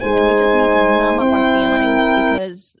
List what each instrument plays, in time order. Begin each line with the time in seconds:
0.00 tuba G#3, horn D#4, saxophone C5, violin G#5
1.19 tuba C4, horn E4, violin G5
1.81 saxophone A#4